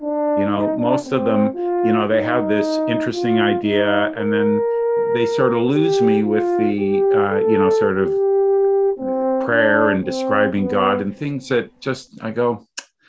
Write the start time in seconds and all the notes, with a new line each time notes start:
0.00 D4
0.51 D#4
0.77 D4
1.04 C4
1.53 F4
2.09 D#4
3.12 F4
3.62 D#4
4.16 A#4
5.72 G4
6.22 F4
6.77 G4
7.28 A4
7.95 G4
8.97 C4
9.48 D4
10.02 C4
10.55 B3